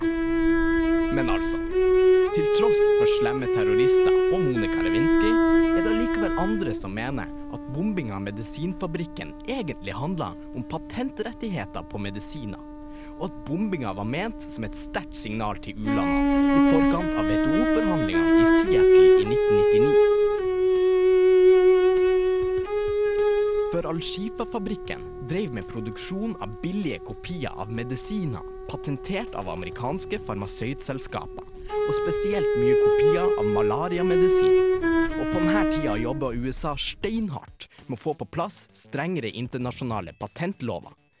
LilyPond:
\new Staff \with { instrumentName = "viola" } { \time 4/4 \tempo 4 = 53 e'4. fis'8 gis'4 fis'4 | e'2 d'2~ | d'1~ | d'2 cis'4 dis'4 |
e'8 fis'8 gis'4 fis'2 | gis'4 fis'2.~ | fis'1 | gis'2 fis'8. e'16 dis'4 | }